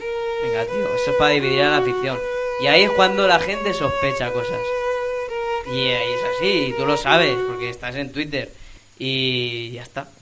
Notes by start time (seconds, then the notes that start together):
0.00 A#4
0.67 B4
1.41 F#4
2.09 B4
3.52 C#5
4.23 B4
5.28 A#4
5.64 B4
6.69 A#4
7.06 F#4